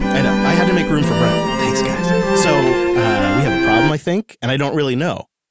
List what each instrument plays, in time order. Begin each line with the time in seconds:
0.00 cello G3, viola D4, violin B4 G5
0.97 cello E3, viola G4, violin C5 A#5
1.09 violin D5
1.45 cello C3, violin C5
1.95 cello F3, violin A5
2.10 viola A4
2.22 cello G3, viola G4
2.46 cello A3, viola F4
2.68 cello A#3
2.95 cello C4, violin G5
3.17 viola D4, violin F5
3.44 cello C3, viola E4, violin G5
3.69 violin A#4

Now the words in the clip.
I know. I had to make room for Brent. Thanks, guys. So uh, we have a problem, I think, and I don't really know